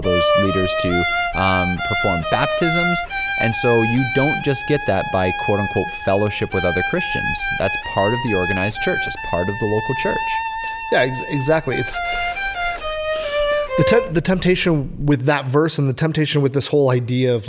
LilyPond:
\new Staff \with { instrumentName = "violin" } { \time 4/4 \tempo 4 = 136 d''4 dis''4 f''4 g''4 | f''4 dis''4 f''4 g''4 | gis''4 g''4 gis''2~ | gis''2~ gis''8. g''4 gis''16~ |
gis''8. g''8 gis''8 ais''4 gis''4 g''16~ | g''8. a''2.~ a''16~ | a''2~ a''8 g''8 f''4 | g''8 f''8 dis''4 d''4 c''4 | }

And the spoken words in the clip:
those leaders to um, perform baptisms. And so you don't just get that by quote unquote fellowship with other Christians. That's part of the organized church, that's part of the local church. Yeah, ex- exactly. It's the te- the temptation with that verse and the temptation with this whole idea of